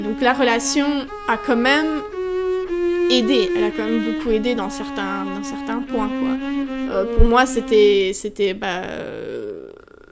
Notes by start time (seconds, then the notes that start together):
0.00 C#4
1.07 G#4
2.12 F#4
2.68 F4
3.21 F#4
3.47 F4
3.70 D#4
4.27 C#4
5.87 C4
6.39 C#4
6.66 C4
6.90 A#3
7.44 C4